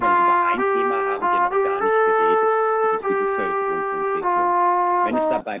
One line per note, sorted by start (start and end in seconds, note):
0.00 0.58 F4
0.58 1.18 G4
1.21 1.51 F4
1.51 1.80 G4
1.80 3.00 A4
3.02 4.22 G4
4.22 5.11 F4
5.11 5.41 D#4